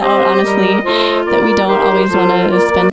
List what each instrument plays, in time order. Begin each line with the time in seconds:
0.00 bassoon C4, clarinet G4, saxophone C5, trumpet D#5
0.43 bassoon G3, saxophone A#4
0.82 bassoon A3, clarinet F4, saxophone C5
1.25 bassoon A#3, saxophone A#4, trumpet D5
1.65 bassoon D#3, clarinet G4, trumpet C5
2.07 bassoon F3, clarinet F4, saxophone A4
2.50 bassoon A#3, saxophone A#4, trumpet D5
2.73 clarinet F#4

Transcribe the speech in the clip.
out honestly that we don't always want to spend